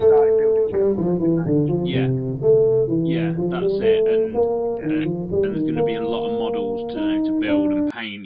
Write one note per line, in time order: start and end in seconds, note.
0.00 0.71 A3
0.72 0.96 G3
0.97 1.19 F3
1.19 1.43 E3
1.45 1.68 D3
1.68 1.92 F3
1.92 2.40 C3
2.42 2.87 A3
2.87 3.35 E3
3.37 3.60 F3
3.60 3.81 G3
3.81 4.29 A3
4.33 4.81 A#3
4.82 5.04 D#3
5.04 5.28 F3
5.31 5.51 G3
5.51 5.75 D#3
5.76 6.95 A#3
6.95 7.43 D#4
7.47 7.90 D4